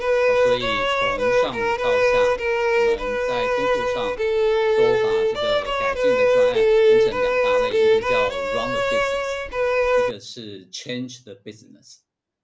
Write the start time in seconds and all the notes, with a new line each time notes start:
0.00 B4
0.59 C#5
1.18 B4
1.53 A#4
1.78 B4
2.38 A#4
2.98 B4
4.17 A4
5.34 D5
5.65 C#5
5.95 B4
6.53 A4
7.11 B4
7.71 A4
8.01 B4
8.30 C#5
9.51 B4